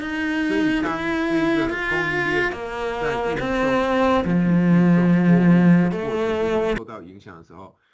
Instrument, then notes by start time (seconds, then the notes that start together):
cello
0.00 D#4
0.86 E4
1.69 F4
2.52 A#3
3.39 C4
4.24 F3
5.92 A3